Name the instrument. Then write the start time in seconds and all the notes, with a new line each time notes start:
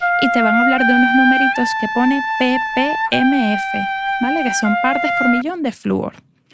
trumpet
0.00 F5
0.78 G5
1.53 A5
3.11 G5
4.63 F5